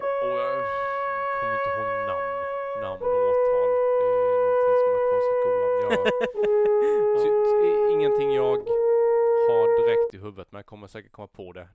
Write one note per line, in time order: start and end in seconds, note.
0.00 2.99 C#5
3.00 6.34 B4
6.34 8.59 G#4
8.66 10.10 A#4